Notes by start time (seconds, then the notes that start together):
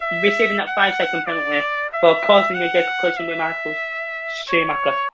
0.00 E5
0.66 F#5
1.26 D5
1.92 E5
2.54 F#5
3.17 E5
4.47 C#5